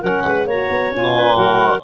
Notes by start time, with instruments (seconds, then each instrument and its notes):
0.00 tuba F#3, saxophone C#4, clarinet A#4 F#5
0.25 tuba G#3, clarinet B4
0.46 tuba A#3, saxophone F#4, clarinet C#5 A#5
0.69 tuba B3
0.90 tuba C#4, saxophone F4, clarinet G#5
1.14 clarinet B4
1.33 tuba F#3, saxophone F#4, clarinet A#4 F#5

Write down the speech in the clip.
такая. Но